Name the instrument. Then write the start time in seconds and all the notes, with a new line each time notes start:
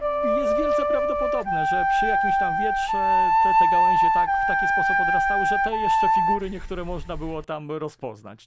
flute
0.00 D5
1.44 G5
2.87 A5
4.26 G5
5.70 A5